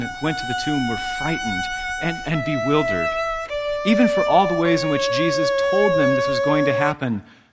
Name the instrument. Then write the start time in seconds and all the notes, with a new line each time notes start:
violin
0.00 F#5
2.32 E5
3.49 D5
4.64 C#5